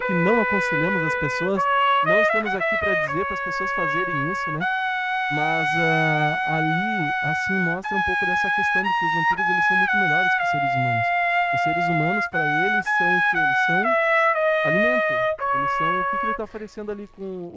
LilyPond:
\new Staff \with { instrumentName = "trumpet" } { \time 4/4 \tempo 4 = 117 b'2. cis''4 | dis''8 e''16 fis''16 e''8 dis''8 cis''2~ | cis''4 fis''2.~ | fis''2.~ fis''16 gis''8.~ |
gis''4~ gis''16 ais''4 gis''4 fis''8.~ | fis''16 f''2.~ f''8. | fis''4 gis''4 fis''4 e''4 | dis''2 cis''2 | }